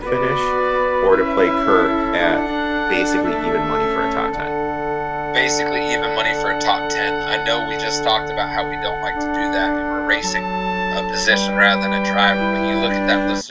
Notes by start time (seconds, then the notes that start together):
0.00 B3 F#4 B4 D5
1.09 C#4 E4 E5
1.65 A4
2.19 D4 F#5
2.44 D4
3.24 A3 E5
3.79 C#4
4.29 D3 D4 F#5
9.14 D4
10.21 F#3 A5
11.28 G3 B4 G5
12.38 E4
12.88 D4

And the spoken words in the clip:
finish or to play Kurt at basically even money for a top 10? Basically, even money for a top 10. I know we just talked about how we don't like to do that and we're racing a position rather than a driver, but you look at that list